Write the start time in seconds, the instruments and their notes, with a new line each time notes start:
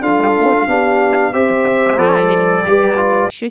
0.00 tuba D4, trombone F4, horn A4, trumpet F5
0.67 tuba B3, trombone D4, horn G4
1.32 tuba C4, trombone G4, horn C5, trumpet E5
1.96 tuba F3, trombone A4, trumpet D5
2.65 tuba G3, trombone G4, horn B4
2.96 trombone F4